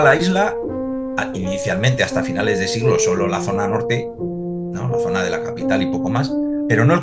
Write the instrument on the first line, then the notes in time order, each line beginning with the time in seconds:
tuba
0.00 A#3
0.68 C4
1.43 C#4
2.09 C4
2.44 A#3
2.80 A3
3.15 F3
3.48 A#3
4.18 F3
4.89 A#3
5.59 C4
6.28 D4